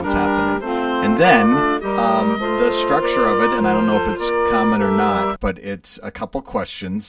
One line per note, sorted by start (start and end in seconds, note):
0.00 0.60 G3
0.00 0.59 D4
0.00 0.62 G4
0.00 0.60 A#4
0.60 1.19 A3
0.60 1.19 C4
0.60 1.81 F4
0.60 1.19 C5
1.19 1.49 A#3
1.19 1.80 D5
1.49 1.78 A3
1.49 1.80 D4
1.80 2.38 G3
1.80 2.39 G4
1.80 2.39 A#4
1.80 2.99 D#5
2.38 2.97 A3
2.38 4.75 F4
2.38 3.28 C5
3.00 3.59 A#3
3.00 3.60 D5
3.28 3.87 A#4
3.59 4.18 F3
3.59 4.19 C5
3.87 4.16 A4
4.16 4.77 A#3
4.16 5.35 A#4
4.16 4.78 D5
4.75 5.06 A3
4.75 5.35 G4
4.75 5.36 E5
5.06 5.35 G3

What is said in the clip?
What's happening? And then um, the structure of it, and I don't know if it's common or not, but it's a couple questions.